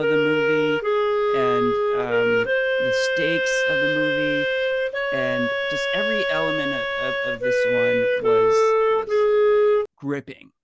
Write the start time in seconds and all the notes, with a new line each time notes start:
0.00 A#4
0.82 G#4
2.08 A#4
2.45 C5
4.92 C#5
7.40 B4
8.22 A4
9.06 G#4